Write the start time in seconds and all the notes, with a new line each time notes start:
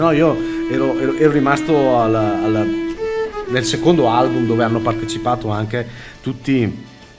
0.00 E4
1.32 D#4
1.98 E4
2.97 A4
3.31 G#4
3.46 F#4
3.60 E4